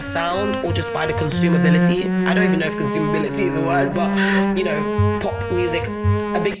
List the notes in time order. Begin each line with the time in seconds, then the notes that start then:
0.00 C#4
0.33 C4
0.65 A#3
1.31 F3
1.96 F#3
2.61 G#3
3.27 C#3
3.91 G3
4.56 G#3
5.21 A#3
5.85 G#3